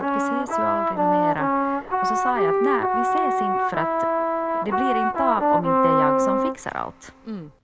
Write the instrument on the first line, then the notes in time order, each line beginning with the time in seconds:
trombone
0.00 C#4
0.49 E4
0.95 D4
1.37 C#4
1.90 F#4
2.35 G4
2.81 F#4
3.73 E4
4.71 F#4
5.14 E4
5.39 D4
5.62 C4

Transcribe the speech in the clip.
att vi ses ju aldrig något mera. Och så sa jag att nej, vi ses inte för att det blir inte av om inte är jag som fixar allt. Mm.